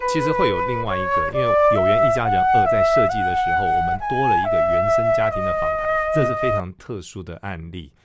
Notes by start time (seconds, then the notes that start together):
0.00 B4
0.87 C#5
1.33 D5
1.74 E5
2.22 F#5
2.65 E5
3.08 F#5
4.00 G#5
4.44 E5
5.30 D#5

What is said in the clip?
其实会有另外一个，因为有缘一家人二在设计的时候，我们多了一个原生家庭的访谈，这是非常特殊的案例。